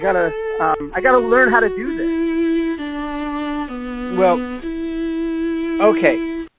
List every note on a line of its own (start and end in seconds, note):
0.00 0.90 A4
0.94 1.85 F#4
1.85 2.77 E4
2.78 3.68 D4
3.68 4.60 B3
4.62 6.47 E4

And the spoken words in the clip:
gotta um, I gotta learn how to do this. Well, okay,